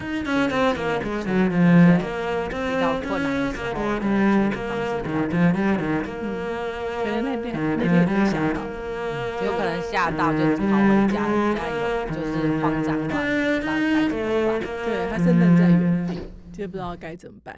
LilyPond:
\new Staff \with { instrumentName = "cello" } { \time 4/4 \tempo 4 = 119 dis'8 cis'8 c'8 ais8 gis8 fis8 f4 | ais4 c'4 cis'4 ais8 gis8 | g4 ais4 dis8 f8 g8 dis8 | ais2. dis8 f8 |
g8 dis8 ais2. | dis4 g4 gis4 ais4 | dis2 d'4 dis'4 | a4 ais4 f2 | }